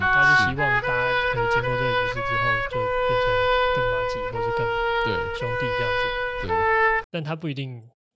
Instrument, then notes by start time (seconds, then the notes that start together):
oboe
0.00 F#4
0.57 G#4
0.82 B4
1.35 A#4
1.62 B4
2.15 C#5
2.71 B4
4.33 A#4
5.39 B4
6.47 A4